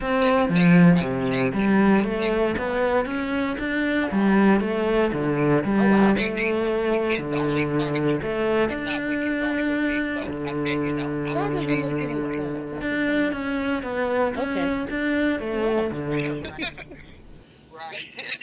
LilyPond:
\new Staff \with { instrumentName = "cello" } { \time 4/4 \tempo 4 = 117 c'4 f4 c4 g4 | a4 b4 cis'4 d'4 | g4 a4 d4 g4 | a2 d2 |
a4 d'2. | d1~ | d4 d'4 cis'4 b4 | cis'4 d'4 a4 d4 | }